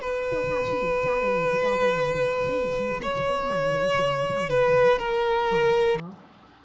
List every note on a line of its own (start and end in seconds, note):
0.00 3.00 B4
3.02 4.49 C#5
4.49 4.98 B4
4.98 5.98 A#4